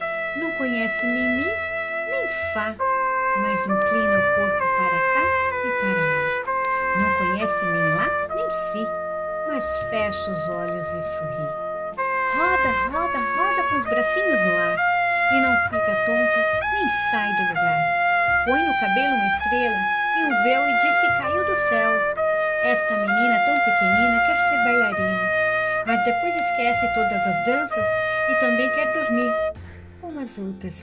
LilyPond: \new Staff \with { instrumentName = "trumpet" } { \time 4/4 \tempo 4 = 65 e''2. c''4 | d''4 c''4 b'4 c''4 | d''4 dis''2.~ | dis''4 c''4 cis''4 dis''4 |
f''4 dis''4 gis''4 f''4 | g''4 gis''4 f''4 d''4 | dis''4 f''2 dis''4 | f''2 dis''2 | }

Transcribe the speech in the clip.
Não conhece nem mi nem fá, mas inclina o corpo para cá e para lá. Não conhece nem lá nem si, mas fecha os olhos e sorri. Roda, roda, roda com os bracinhos no ar e não fica tonta nem sai do lugar. Põe no cabelo uma estrela e um véu e diz que caiu do céu. Esta menina tão pequenina quer ser bailarina, mas depois esquece todas as danças e também quer dormir, como as outras